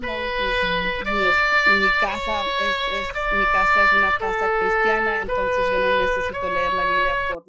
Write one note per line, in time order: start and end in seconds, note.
0.02 1.05 B4
1.05 2.08 D5
2.08 3.13 C#5
3.14 4.19 D5
4.20 5.25 A4
5.28 6.33 B4
6.33 7.35 C#5